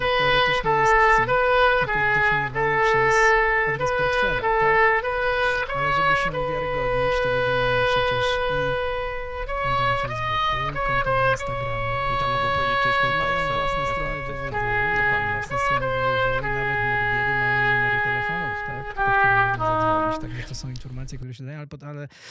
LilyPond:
\new Staff \with { instrumentName = "oboe" } { \time 4/4 \tempo 4 = 95 b'4 a'4 b'4 gis'4 | a'2 b'4 a'4 | b'4 cis''4 b'2~ | b'2. cis''4 |
dis''4 cis''8 c''8 cis''2~ | cis''2. gis'4~ | gis'8 cis''8 c''4 gis'2~ | gis'2 g'4 dis'4 | }